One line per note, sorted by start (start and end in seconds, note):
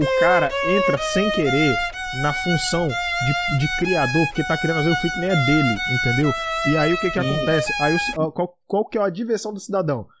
0.01 0.49 C5
0.50 0.96 C#5
0.96 1.44 D#5
1.44 1.92 F5
1.92 2.88 F#5
2.88 3.59 F5
3.59 3.83 F#5
3.84 4.32 G#5
4.35 5.29 F#5
5.29 5.76 F5
5.76 6.23 F#5
6.23 7.19 E5
7.20 7.66 D#5
7.66 8.14 G#5